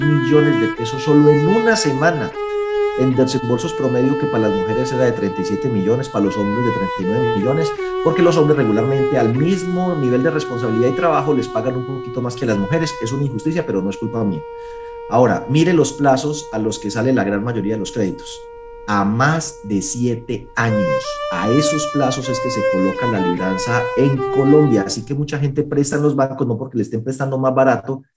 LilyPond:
\new Staff \with { instrumentName = "violin" } { \time 4/4 \tempo 4 = 77 e'4 a'2 gis'4 | a'1 | b'4 a'8 gis'8 fis'4 gis'4 | fis'1 |
b'4 ais'2.~ | ais'1~ | ais'2~ ais'8 c''8 d''4~ | d''8 c''4 b'16 a'16 b'4 g'4 | }